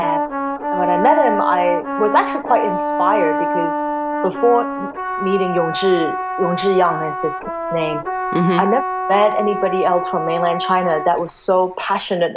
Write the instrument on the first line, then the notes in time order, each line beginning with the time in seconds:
trombone
0.00 D4
0.29 C#4
0.61 D4
1.83 C#4
2.47 D4
4.32 C#4
4.95 F#4
7.44 E4
8.05 F#4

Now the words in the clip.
and when i met him i was actually quite inspired because before meeting Yongzhi, Yongzhi Yang is his name, mm-hmm. I never met anybody else from mainland China that was so passionate